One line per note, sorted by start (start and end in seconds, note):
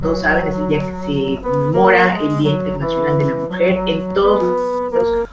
0.01 1.41 F#3
1.41 1.72 B3
1.72 2.07 A#3
2.10 2.43 G#3
2.43 2.78 F#3
2.79 3.49 E3
3.49 4.19 F#3
4.21 4.90 B3
4.90 5.25 A#3